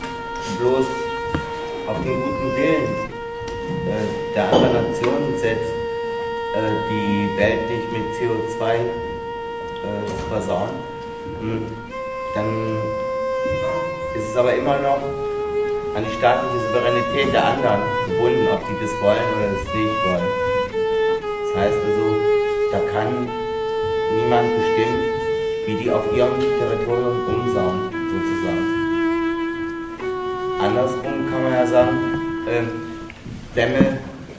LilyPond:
\new Staff \with { instrumentName = "violin" } { \time 4/4 \tempo 4 = 58 ais'2 c''4 ais'4~ | ais'1~ | ais'2.~ ais'8 c''8~ | c''2~ c''8 gis'4 cis''8~ |
cis''4 b'8 a'8 b'4 cis''8 b'8 | a'8 gis'2 a'4.~ | a'4 gis'4 fis'4 e'4~ | e'4 fis'4 e'2 | }